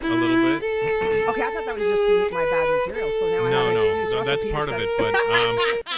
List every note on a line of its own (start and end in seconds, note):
0.02 0.60 E4
0.60 1.77 A4
1.78 2.31 G#4
2.31 2.89 B4
2.94 4.67 A4
4.67 5.81 A#4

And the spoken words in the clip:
a little bit. Okay, I thought that was just me, my bad material. So now I no, have an no, excuse. no, Russell that's Peters part of it. But um,